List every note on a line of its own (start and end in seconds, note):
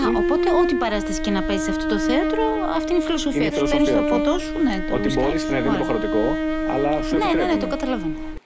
0.00 0.87 F4
0.87 3.50 D#4
3.50 4.38 D4
4.38 8.35 D#4